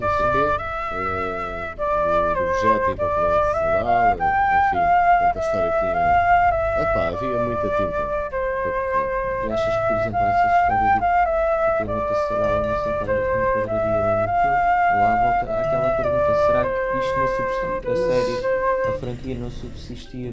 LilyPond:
\new Staff \with { instrumentName = "flute" } { \time 4/4 \tempo 4 = 101 d''4 e''2 d''4 | c''4 d''4 e''8 f''8 g''4 | f''4 e''4 f''4 e''4 | d''2 c''2 |
e''4 f''4 g''8 f''8 e''4 | d''2 c''4 e''4 | f''2 e''4 d''4 | c''2 b'4 c''4 | }